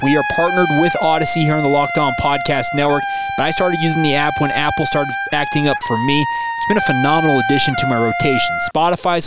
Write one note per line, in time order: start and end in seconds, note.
0.00 0.48 G#5
0.48 0.94 G5
0.94 2.88 F5
2.88 5.30 G5
5.30 5.78 G#5
5.81 6.77 A#5
6.77 7.73 G5
7.73 8.70 F5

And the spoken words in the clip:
We are partnered with Odyssey here on the Locked On Podcast Network, but I started using the app when Apple started acting up for me. It's been a phenomenal addition to my rotation. Spotify's